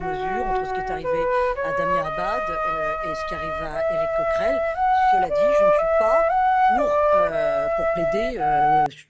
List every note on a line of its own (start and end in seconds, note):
0.00 1.01 F#4
1.03 1.54 B4
1.55 2.03 C#5
2.03 3.69 D#5
3.72 4.74 E5
4.74 5.26 F#5
5.29 5.78 D5
5.78 6.29 E5
6.29 6.78 F#5
6.78 7.29 D5
7.30 8.33 E5
8.37 8.86 F#5